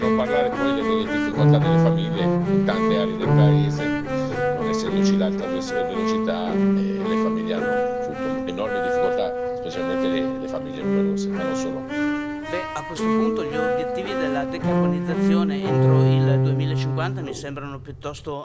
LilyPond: \new Staff \with { instrumentName = "double bass" } { \time 4/4 \tempo 4 = 111 a8 b8 cis'8 a8 d'8 d8 e4 | f8 g8 a4 d4 d'8 c'8 | b8 a8 g4 c'8 b8 a4 | g4 a4 b4 c'4 |
b2 c'2 | g4 c'4 d'4 dis'4 | a4 b4 c'4 f4 | g4 c2. | }